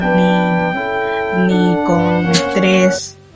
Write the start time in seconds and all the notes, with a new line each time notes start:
0.00 B3 D4 B4 G5
0.72 C#4 E4 A4
1.48 D4 F#5
1.87 B4
2.23 A#3 C#4 C#5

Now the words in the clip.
ni, ni con estrés